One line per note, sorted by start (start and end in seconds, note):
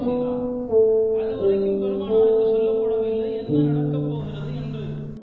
0.00 0.68 B3
0.68 1.37 A3
1.40 2.07 G3
2.07 3.45 A3
3.48 4.17 D3